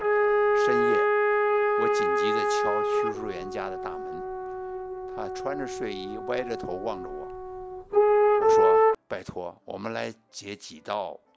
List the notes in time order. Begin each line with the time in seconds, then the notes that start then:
0.00 G#4
3.13 F#4
7.92 G#4
8.41 A4